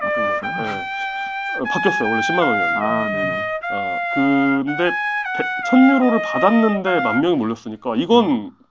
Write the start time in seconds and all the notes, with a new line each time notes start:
0.00 D5
0.42 G5
1.63 G#5
2.03 G5
2.41 F5
2.80 D#5
3.61 F5
4.66 F#5
4.84 G#5
5.24 F#5
5.63 F5
6.01 D#5
6.85 F5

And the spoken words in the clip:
아, 그랬어요? 네. 어, 바뀌었어요. 원래 10만 원이었는데. 아, 네네. 어 근데 백- 천 유로를 받았는데 만 명이 몰렸으니까 이건